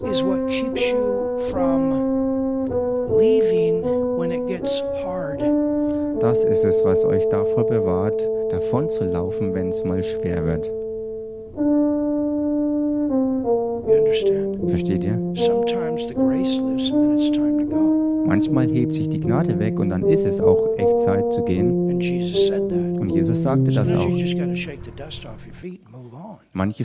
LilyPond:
\new Staff \with { instrumentName = "tuba" } { \time 4/4 \tempo 4 = 78 c'4 b4 c'4. b8 | a4 b4 cis'4 d'4 | a1~ | a2. d'4~ |
d'4 c'8 ais8 a8 g8 f4 | ais4 c'4 d'4 dis'4 | dis4 f4 g8 a8 ais4 | f4 g8 f8 e8 c8 f4 | }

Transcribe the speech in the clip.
is what keeps you from leaving when it gets hard. Das ist es, was euch davor bewahrt, davon zu laufen, wenn es mal schwer wird. You understand? Versteht ihr? Sometimes the grace lives and then it's time to go. Manchmal hebt sich die Gnade weg und dann ist es auch echt Zeit zu gehen. Und Jesus sagte das auch. Manche